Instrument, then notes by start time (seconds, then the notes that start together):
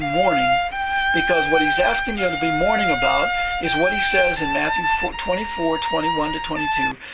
violin
0.00 F5
0.71 G5
2.17 F5
3.63 G5
4.36 A5
5.12 A#5
6.55 A5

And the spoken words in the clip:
mourning, because what he's asking you to be mourning about is what he says in Matthew 24, 21 to 22,